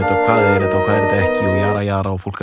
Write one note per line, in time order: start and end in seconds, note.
0.00 0.27 A#3
0.00 0.60 D4
0.00 1.49 A#4
0.00 0.59 F5
0.27 0.56 G#3
0.56 1.15 F#3
0.56 0.89 D#4
0.56 1.78 D#5
0.89 1.17 D4
1.17 1.77 B3
1.17 1.77 D#4
1.49 1.78 G#4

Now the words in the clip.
þetta og hvað er þetta og hvað er þetta ekki og jara jara og fólk